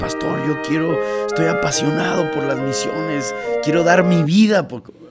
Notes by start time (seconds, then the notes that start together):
0.00 D#4 G4 A#4 D#5
0.85 G#3 G#4 C5
1.30 D5 F5
1.71 D#4 A#4 D#5 G5
2.55 G#3 C5 F5
3.42 A#3 A#4 D5
3.88 G#4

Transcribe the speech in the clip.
pastor, yo quiero, estoy apasionado por las misiones, quiero dar mi vida, porque